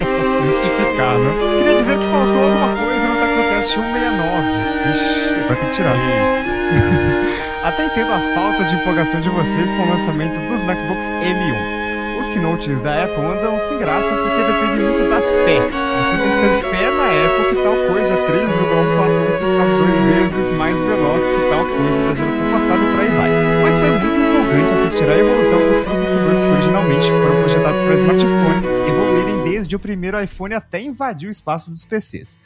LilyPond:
<<
  \new Staff \with { instrumentName = "violin" } { \time 4/4 \tempo 4 = 65 c''4. d''8 dis''4 f''4 | g''2 gis''2 | g''2 ais''4 gis''4~ | gis''2 dis''4 e''4 |
cis''4 fis''4 e''4 dis''4 | cis''2 b'2 | e''2. b'4 | dis''4 cis''2 b'4 | }
  \new Staff \with { instrumentName = "violin" } { \time 4/4 g'4 gis'4 ais'2~ | ais'2 c''4 ais'4~ | ais'2. c''4~ | c''2. cis''4 |
gis'4 cis''8 b'8 cis''4 b'4~ | b'4 ais'4 fis'2 | e'4 gis'4 e'8 fis'8 gis'4 | b'2~ b'8 ais'8 fis'4 | }
  \new Staff \with { instrumentName = "viola" } { \time 4/4 dis'4. f'8 g'4 d'4 | dis'2. f'4 | dis'1~ | dis'2 gis'2 |
e'8 dis'8 cis'4 fis'2 | gis'4 fis'8 e'8 dis'4. cis'8 | b2 cis'4 dis'8 e'8 | fis'4 gis'4 fis'8. e'16 dis'4 | }
  \new Staff \with { instrumentName = "cello" } { \time 4/4 c'8 ais8 gis4 g4 ais4 | dis'4 d'4 c'4 d'4 | dis'2 g4 gis4~ | gis2. cis'4~ |
cis'8 b8 ais8 gis8 ais4 b4 | e4 fis4 b,4 b8 a8 | gis4 e4 a4 gis4 | fis4 e4 fis4 b,4 | }
>>